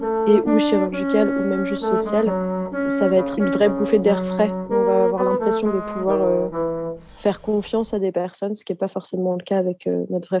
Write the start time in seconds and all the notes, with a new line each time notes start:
0.00 A3
0.44 D4
0.91 C#4
1.81 A3
2.04 G#3
2.25 F#3
2.71 C#4
3.14 C#3
3.38 C#4
3.60 C#3
4.05 F#3
4.69 A#3
5.16 B3
5.39 A3
5.63 G#3
6.06 D#3
6.51 E3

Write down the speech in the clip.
et ou chirurgicale ou même juste sociale, ça va être une vraie bouffée d'air frais. on va avoir l'impression de pouvoir faire confiance à des personnes, ce qui n'est pas forcément le cas avec notre vraie